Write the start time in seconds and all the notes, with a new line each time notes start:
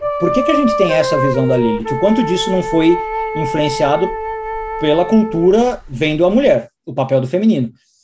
0.00 D5
0.89 C5
1.34 A#4
1.84 A4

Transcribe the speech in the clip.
Por que, que a gente tem essa visão da Lilith? O quanto disso não foi influenciado pela cultura vendo a mulher, o papel do feminino?